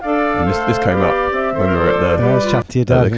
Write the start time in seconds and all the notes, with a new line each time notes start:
0.00 D4 A4 D5 F5
0.45 A3 C5
0.89 B3 G4 D5
1.31 C4 E5
1.54 A4 C5
1.66 A#4
1.76 F3 A4 D5
2.20 G3 G4 B4
2.42 F4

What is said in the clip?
and this this came up when we were at the. I was chatting to your Uh, dad.